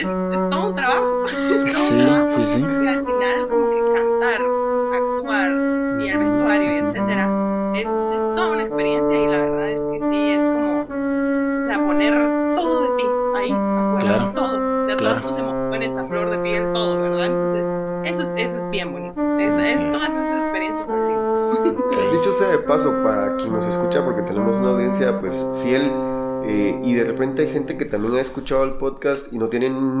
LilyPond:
\new Staff \with { instrumentName = "bassoon" } { \time 4/4 \tempo 4 = 69 fis4 b8 cis'8 d'4 cis'8 b8 | ais4 b4 cis'4 d'4 | g4 a4 d4. d'8~ | d'8 cis'4 d'4 b4 g8~ |
g8 c'4 c4 f4.~ | f2 d'4 dis'4 | a4 b4 c'4 f4 | g4 c2. | }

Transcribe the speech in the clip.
Es, es, todo un trabajo. es todo sí, un trabajo. Sí, sí. Y al final, como que cantar, actuar y el vestuario y etcétera, es, es toda una experiencia y la verdad es que sí, es como, o sea, poner todo de ti ahí, afuera, todo. O sea, todas tus emociones a flor de piel, todo, ¿verdad? Entonces, eso es, eso es bien bonito. Es, es, todas esas experiencias son lindas. Dicho sea de paso, para quien nos escucha, porque tenemos una audiencia pues fiel eh, y de repente hay gente que también ha escuchado el podcast y no tienen